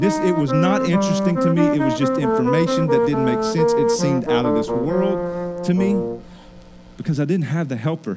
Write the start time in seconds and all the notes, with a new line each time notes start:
0.00 D#4
0.47 C4
0.90 G3
1.33 C4
1.55 D4
1.77 D#4
2.00 C4
2.21 A3
2.43 B3
2.65 C4
2.87 A#3
3.11 A3
3.55 A#3
3.97 F3
4.25 D#3
4.41 D3
4.66 A#2
4.87 F3
5.74 A#2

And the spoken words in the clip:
This it was not interesting to me. It was just information that didn't make sense. It seemed out of this world to me because I didn't have the helper